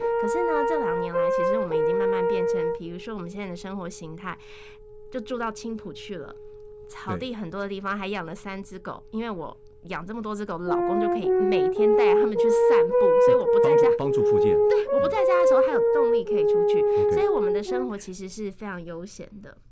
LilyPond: \new Staff \with { instrumentName = "horn" } { \time 4/4 \tempo 4 = 107 ais'2 c''4 ais'4~ | ais'4 gis'2.~ | gis'1~ | gis'1~ |
gis'2. f'4 | fis'4 gis'4 ais'4 b'4 | ais'4 gis'4. cis''8 c''4 | ais'4 gis'2~ gis'8 fis'8 | }